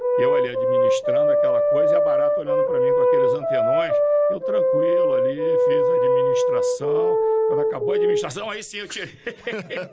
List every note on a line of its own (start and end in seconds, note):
0.00 0.48 B4
0.53 1.01 C5
1.03 2.46 D5
2.46 2.67 C5
2.67 3.39 B4
3.40 3.89 E5
3.89 4.37 D5
4.41 5.37 C5
5.37 6.80 B4
6.80 7.76 A4
7.77 8.26 G#4